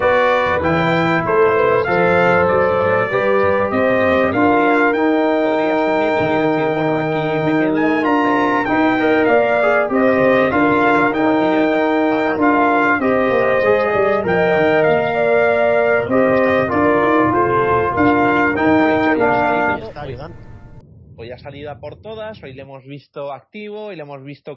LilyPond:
<<
  \new Staff \with { instrumentName = "trumpet" } { \time 4/4 \tempo 4 = 97 d''4 g''4 c''4 f''4 | d''2 dis''4 f''4 | g''1~ | g''8 gis''8 ais''4 g''4 f''4 |
dis''4 f''4 g''2 | f''4 dis''2 g''4 | f''2 dis''4 d''4 | c''4 f''4 g''4 f''4 | }
  \new Staff \with { instrumentName = "horn" } { \time 4/4 b'2 a'8 b'8 c''4~ | c''4 b'4 c''4 ais'4~ | ais'1~ | ais'2~ ais'8 dis''8 d''4 |
c''4 ais'2.~ | ais'4 c''4. d''8 dis''4~ | dis''8 d''4. c''4 ais'4 | a'4 ais'2. | }
  \new Staff \with { instrumentName = "trombone" } { \time 4/4 fis'4 e'2 a'4~ | a'4 g'2 f'4 | dis'1~ | dis'4 f'4 dis'8 ais'4 gis'8 |
g'4 f'4 dis'2 | f'4 g'4 gis'4 ais'4~ | ais'2 g'4 f'4~ | f'2 dis'4 d'4 | }
  \new Staff \with { instrumentName = "tuba" } { \time 4/4 b4 e4 a4 f4 | fis4 g4 c'4 d'4 | dis'2 dis2 | dis'4 d'4 dis'4 ais4 |
c'4 d'4 dis'2 | d'4 c'8 ais8 gis8 g8 f8 dis8 | ais2 c'4 d'8 dis'8 | f'4 d'4 dis'4 ais4 | }
>>